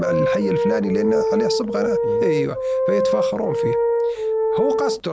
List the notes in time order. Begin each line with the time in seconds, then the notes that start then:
0.00 C5
0.40 A#4
0.82 A4
1.66 A#4
2.53 C5
3.35 A#4
4.15 A4